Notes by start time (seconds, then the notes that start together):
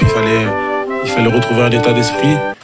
0.00 A3 E4 A4 C5
0.43 B3 D4 G4 D5
0.85 C4 E5
1.06 D4 F5
1.26 C#4 E4 A4 G5
1.71 D4 F#5
2.12 G3 B4 G5